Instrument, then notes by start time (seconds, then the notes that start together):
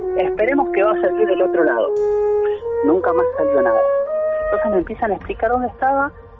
horn
0.00 F#4
0.41 F4
1.82 G#4
2.61 A#4
3.00 B4
3.32 C#5
4.06 D#5